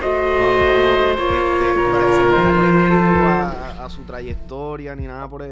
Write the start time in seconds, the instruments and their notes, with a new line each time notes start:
0.00 cello A3, viola F#4, oboe C5, trumpet D#5
1.17 cello A#3, viola F4, trumpet C#5
1.76 cello A#2, oboe A#4
2.32 cello F3, trumpet C5
2.89 oboe A4